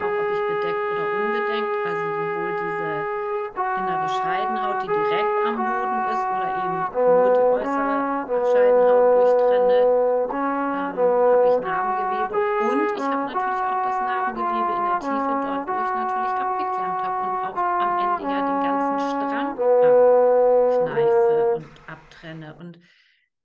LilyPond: \new Staff \with { instrumentName = "trombone" } { \time 4/4 \tempo 4 = 89 gis'1~ | gis'4~ gis'16 fis'2 gis'8.~ | gis'16 fis'2 b4 cis'8.~ | cis'16 b2. cis'8.~ |
cis'16 b4 fis'4 gis'4 cis'8 fis'16~ | fis'4~ fis'16 f'4 cis'4 fis'8.~ | fis'2 f'4 cis'4~ | cis'4 b2 ais4 | }